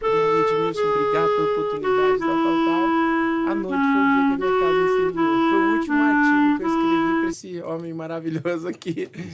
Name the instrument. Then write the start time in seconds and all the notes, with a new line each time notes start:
clarinet
0.01 A4
0.74 G#4
1.81 F#4
2.18 E4
3.68 C#4
4.37 F#4
5.13 E4
5.86 D4
6.60 E4